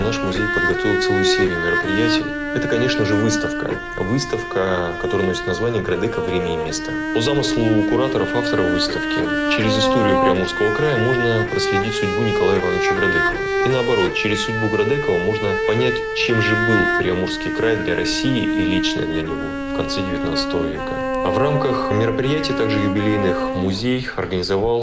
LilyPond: \new Staff \with { instrumentName = "cello" } { \time 4/4 \tempo 4 = 81 cis'8 f'8 fis'4 f'8 dis'8 d'4~ | d'4 f'2. | ais4 dis'2 d'4 | dis'8 d'8 c'4 f'4. g'8 |
gis'4 g'8 f'8 g'8 ais'8 a'4~ | a'2 f'4 dis'4~ | dis'2 cis'2 | c'2 cis'4 c'4 | }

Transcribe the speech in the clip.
наш музей подготовил целую серию мероприятий. Это, конечно же, выставка. Выставка, которая носит название «Градека. Время и место». По замыслу кураторов, авторов выставки, через историю Приамурского края можно проследить судьбу Николая Ивановича Градекова. И наоборот, через судьбу Градекова можно понять, чем же был Приамурский край для России и лично для него в конце XIX века. А в рамках мероприятий, также юбилейных, музей организовал